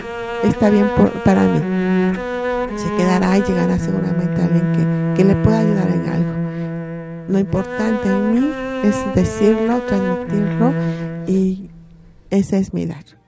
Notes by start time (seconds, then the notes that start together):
0.00 A#3
0.53 B3
1.06 A#3
1.60 F#3
2.15 B3
2.69 G#3
3.24 B3
3.78 E3
7.55 B3
8.38 C4
9.18 A3
9.72 B3
10.26 E3